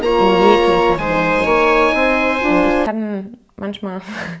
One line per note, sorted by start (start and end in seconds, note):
0.00 0.95 A#3
0.00 0.98 F4
0.00 0.99 C#5
0.00 0.97 A#5
0.98 1.44 G#3
0.98 2.40 D#4
0.98 1.45 C5
0.98 2.86 G#5
1.44 1.91 A#3
1.44 1.93 C#5
1.93 2.41 C4
1.93 2.86 C5
2.40 2.86 D4
2.40 2.86 F4